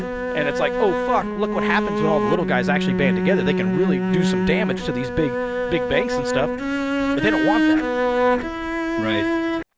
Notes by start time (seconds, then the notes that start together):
0.00 B3
1.21 G#3
2.38 F#3
4.79 B3
6.58 C#4
7.18 D#4
7.79 B3
8.41 E4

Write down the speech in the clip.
And it's like, oh fuck! Look what happens when all the little guys actually band together. They can really do some damage to these big, big banks and stuff. But they don't want that. Right.